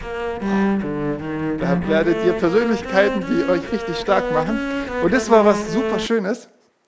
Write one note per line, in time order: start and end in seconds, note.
0.01 0.40 A#3
0.40 0.81 G3
0.82 1.19 D3
1.19 1.59 D#3
1.61 1.82 F3
1.84 2.03 G3
2.03 2.42 A3
2.42 2.83 A#3
2.84 3.22 C4
3.22 3.62 C#4
3.66 4.06 A#3
4.06 4.47 B3
4.47 4.87 C#4
4.87 5.08 B3
5.10 5.26 A3
5.26 5.65 G#3
5.65 6.06 A3